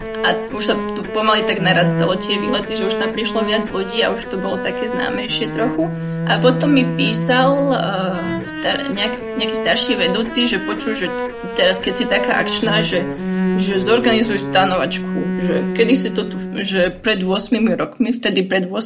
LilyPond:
\new Staff \with { instrumentName = "cello" } { \time 4/4 \tempo 4 = 114 a4 gis4 a4 e4 | gis4 a4 gis4 ais4 | b2 dis4 e4~ | e2.~ e8 e'8 |
dis'8 cis'8 b8 a4 b4 e'8 | dis'8 cis'8 b8 ais4 b4 gis8 | e8 cis8 fis4 b,4 cis4 | fis1 | }